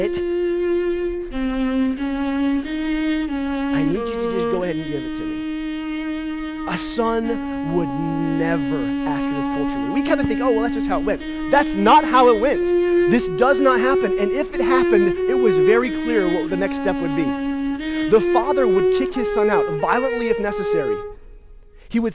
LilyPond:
\new Staff \with { instrumentName = "viola" } { \time 4/4 \tempo 4 = 91 f'2 c'4 cis'4 | dis'4 cis'4 ais4 dis'4~ | dis'2. cis'4~ | cis'1~ |
cis'4 dis'2 f'4 | fis'2 f'4 fis'4 | dis'4 cis'2 dis'8 f'8 | fis'4 gis'4 ais'4 gis'4 | }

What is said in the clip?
it. I need you to just go ahead and give it to me. A son would never ask this culturally. We kind of think, oh, well, that's just how it went. That's not how it went. This does not happen. And if it happened, it was very clear what the next step would be. The father would kick his son out, violently if necessary. He would